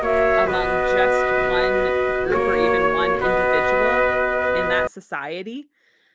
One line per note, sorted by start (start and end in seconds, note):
0.00 0.45 A#3
0.00 4.87 F#4
0.00 0.46 C#5
0.00 0.46 E5
0.46 2.31 B3
0.46 2.28 B4
0.46 2.28 D#5
2.30 3.20 A#3
2.30 3.21 C#5
2.30 3.20 C#5
3.20 4.87 B3
3.20 4.87 B4
3.20 4.87 D#5